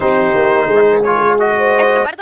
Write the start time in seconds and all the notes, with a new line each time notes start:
0.00 C4 D#4 G4 C5
0.34 A#3
0.66 G#3 G#4
1.03 F4 C#5
1.39 F#4 D#5
1.57 C5